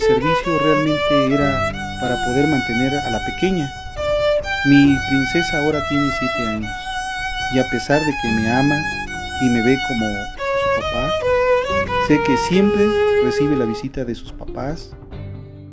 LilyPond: \new Staff \with { instrumentName = "violin" } { \time 4/4 \tempo 4 = 139 a'8 b'8 cis''4 d''4 e''4 | fis''1~ | fis''4~ fis''16 d''4 g''4 fis''8.~ | fis''4~ fis''16 e''2 fis''8.~ |
fis''2~ fis''16 a''8 gis''4~ gis''16~ | gis''4 fis''2. | cis''4 dis''4 b'4 cis''8 b'8 | ais'4 gis'2. | }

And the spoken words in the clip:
servicio realmente era para poder mantener a la pequeña. Mi princesa ahora tiene siete años y a pesar de que me ama y me ve como a su papá, sé que siempre recibe la visita de sus papás.